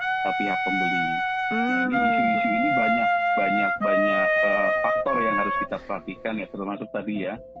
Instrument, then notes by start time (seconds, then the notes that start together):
trumpet
0.00 F#5
1.91 F5
3.80 D#5
5.06 C#5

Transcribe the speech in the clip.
uh, pihak pembeli. Hmm. Nah ini hmm. isu-isu ini banyak banyak banyak uh, faktor yang harus kita perhatikan ya termasuk tadi ya